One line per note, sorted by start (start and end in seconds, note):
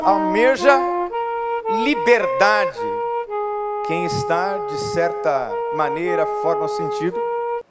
0.00 0.55 D#4
0.56 1.09 F4
1.09 1.62 A#4
1.62 1.89 A4
1.91 2.18 A#4
2.18 2.73 C5
2.74 3.26 A#4
3.26 5.44 G#4
5.46 6.01 A#4
6.01 7.09 G#4
7.09 7.61 A#4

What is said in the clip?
Almeja liberdade. Quem está, de certa maneira, forma ou sentido,